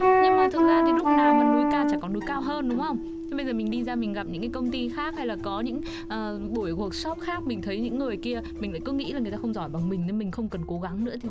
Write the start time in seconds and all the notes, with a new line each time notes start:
0.00 F#4
0.52 E4
1.00 D4
2.00 E4